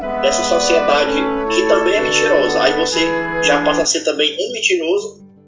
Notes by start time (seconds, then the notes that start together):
0.00 G#3 B3 B4 E5
0.51 D5
0.97 A3 C#4 C#5
1.45 E4 A4
1.92 D3 F#4 B4
2.42 B3
2.90 E3 E4 G#4
3.40 D4